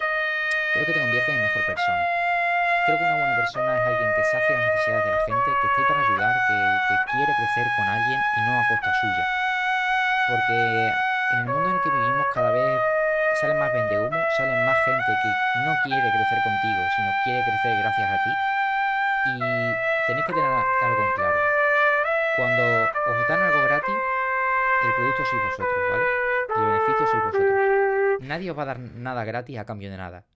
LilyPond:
\new Staff \with { instrumentName = "trumpet" } { \time 4/4 \tempo 4 = 68 dis''2 f''2 | dis''2 cis''4 fis''4 | gis''2 fis''2~ | fis''4 cis''4 dis''2 |
e''4 fis''4 g''2~ | g''2 e''4 c''4 | d''4 e''4 d''4 c''4~ | c''4 b'4 a'4 g'4 | }